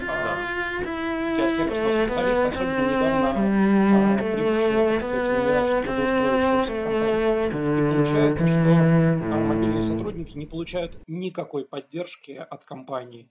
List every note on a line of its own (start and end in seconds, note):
0.00 0.83 F4
0.84 1.68 E4
1.68 2.08 A3
2.08 2.50 B3
2.55 3.34 C4
3.34 4.18 G3
4.19 5.00 A3
5.00 5.84 B3
5.86 6.67 C4
6.67 7.50 A3
7.52 8.36 D3
8.38 9.20 E3
9.20 10.04 A2